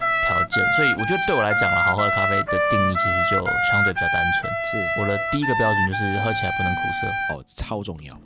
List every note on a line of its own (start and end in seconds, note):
0.00 0.49 E5
0.51 0.98 F5
0.98 1.47 G5
1.48 1.97 F5
1.97 2.46 E5
2.47 2.94 D5
2.94 3.43 E5
3.45 3.94 F5
3.95 4.42 G5
4.42 5.41 E5
5.41 5.90 A5
5.92 7.36 G5